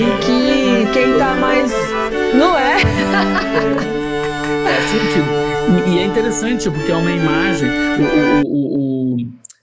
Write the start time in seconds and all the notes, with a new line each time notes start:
0.00 G3 G4 B4 D5
0.18 A3 A4
0.41 B3 D4 G4
0.62 G3 B3
0.81 C4 E5
1.25 B3 D4 D5
1.67 A3 A4 C5 E5
1.89 G4 B4
2.09 D4 F#4 A4 F#5
2.30 C#4 E4
2.53 B3 D4 B4
2.76 A3
2.94 G3 E5
3.39 A3 C#4 A4
3.77 D3 D4 F#5
6.74 C#4 E4 A5
7.02 D4
7.17 E4 G5
7.59 D4 F#5
8.01 B3 B4 G5